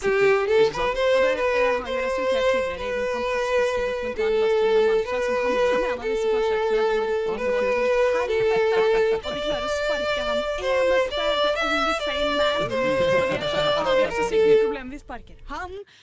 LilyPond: \new Staff \with { instrumentName = "violin" } { \time 4/4 \tempo 4 = 130 g'4 a'8 b'8 c''4 b'4 | c''2 b'2~ | b'4 a'2 b'4~ | b'4 a'2. |
b'2 a'2 | d''2. c''4 | d''4 e''4 d''4. c''8~ | c''4 d''4 c''8 ais'8 a'4 | }